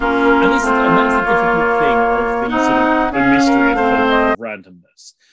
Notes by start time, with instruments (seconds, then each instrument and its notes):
0.00 bassoon A#3, clarinet C#4, oboe F4, flute A#4
0.60 bassoon A3, clarinet C4, flute C5
1.24 clarinet A#3, bassoon A#3, flute C#5
2.47 bassoon C4, clarinet D#4, oboe D#4, flute F#5
3.10 bassoon C#4, clarinet C#4, oboe G#4, flute F5
3.46 oboe A#4
3.73 bassoon A3, clarinet C4, oboe C5
4.07 flute D#5